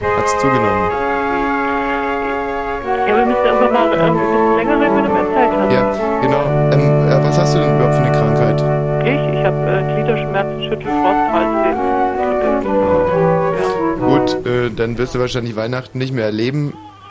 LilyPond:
<<
  \new Staff \with { instrumentName = "flute" } { \time 4/4 \tempo 4 = 133 dis''2 f''2~ | f''2~ f''16 fis''4 d''8.~ | d''16 e''4 cis''4 a'4 d''8 e''16~ | e''4.~ e''16 d''2~ d''16~ |
d''1~ | d''1 | fis''4 e''4 fis''4 d''4 | b'4 cis''2 b'4 | }
  \new Staff \with { instrumentName = "flute" } { \time 4/4 c''2 cis''2~ | cis''2.~ cis''16 b'8.~ | b'4~ b'16 a'4 e'4 a'8.~ | a'16 b'4 a'4 fis'4.~ fis'16~ |
fis'1~ | fis'1 | a'4. g'8 fis'2 | b'2 ais'4 fis'4 | }
  \new Staff \with { instrumentName = "saxophone" } { \time 4/4 gis'1~ | gis'2~ gis'16 fis'4.~ fis'16~ | fis'16 e'2 cis'4 d'8.~ | d'4~ d'16 cis'4 a4.~ a16~ |
a1~ | a1 | d'4 e'4 cis'4 b8 cis'8 | d'4 g'4 fis'8 e'8 dis'4 | }
  \new Staff \with { instrumentName = "double bass" } { \time 4/4 gis2 cis'2~ | cis'2~ cis'16 ais4 b8 a16~ | a16 gis8 e8 a4. g8 fis8.~ | fis16 g4 a4 d4.~ d16~ |
d1~ | d1 | d'4 a4 ais4 b8 a8 | g8 fis8 e4 fis4 b,4 | }
>>